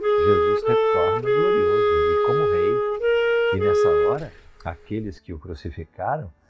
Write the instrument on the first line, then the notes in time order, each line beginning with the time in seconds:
clarinet
0.00 G#4
0.62 A4
1.22 G#4
2.99 A#4
3.57 G#4